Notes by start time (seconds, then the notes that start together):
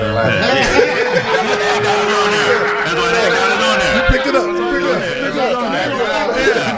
0.00 C#5
0.71 B4
1.25 A4
1.43 G#4
2.90 A#4
3.57 C5
4.28 F4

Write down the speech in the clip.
of laugh. That's why that got it on there. Picked it up. You picked it up. You